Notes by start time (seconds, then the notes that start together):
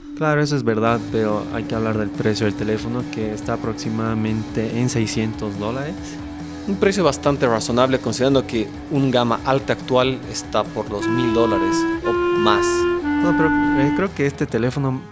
0.00 D4
10.98 E4
12.02 F4
13.00 D4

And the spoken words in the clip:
Claro, eso es verdad, pero hay que hablar del precio del teléfono que está aproximadamente en 600 dólares. Un precio bastante razonable considerando que un gama alta actual está por los mil dólares o más. No, pero eh, creo que este teléfono